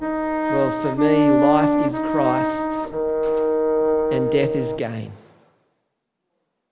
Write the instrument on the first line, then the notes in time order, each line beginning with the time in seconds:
bassoon
0.00 D#4
0.96 D4
1.91 D#4
2.91 D#3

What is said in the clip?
well, for me, life is Christ and death is gain.